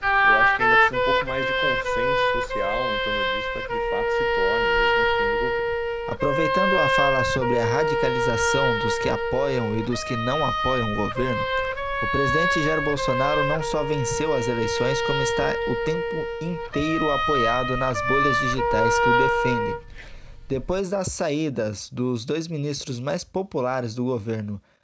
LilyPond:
\new Staff \with { instrumentName = "oboe" } { \time 4/4 \tempo 4 = 97 g'4 a'8 b'8 c''4 b'4 | c''2 ais'2~ | ais'2 c''2 | ais'1 |
dis''2 c''4 cis''4~ | cis''4 c''4 ais'2~ | ais'2. dis''4~ | dis''4 d''4 ais'2 | }